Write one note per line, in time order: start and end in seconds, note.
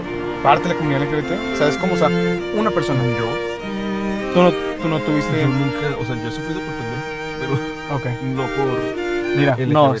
0.00 0.61 A#2
0.00 1.19 D4
0.00 1.50 F4
0.00 1.21 A#4
0.63 1.21 A#3
1.19 1.78 A3
1.19 1.79 C4
1.19 2.40 F5
1.50 1.80 G4
1.78 2.37 F3
1.78 3.58 F4
1.78 2.37 A4
2.37 3.58 A#3
2.37 4.15 A#4
2.37 3.58 D5
3.59 4.21 G3
3.59 5.36 D#4
3.59 4.77 D#5
4.16 4.47 C4
4.16 4.75 G4
4.47 4.76 A#3
4.76 5.37 G#3
4.76 5.35 C5
4.76 5.98 F5
5.36 5.96 A#3
5.36 5.94 D4
5.36 9.50 A#4
5.94 8.35 D#3
5.94 8.31 D#4
5.94 8.36 G5
8.35 8.93 D#4
8.35 8.93 G4
8.35 8.65 F5
8.66 8.96 D#5
8.93 9.50 D4
8.93 9.50 F4
8.93 9.23 F5
9.23 9.50 G5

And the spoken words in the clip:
parte de la comunidad LGBT? ¿Sabes cómo? O sea, una persona. Yo, ¿Tú no, tú no tuviste...? yo nunca, o sea, yo he sufrido por pendejo, pero Ok. no por Mira, no, LGBT.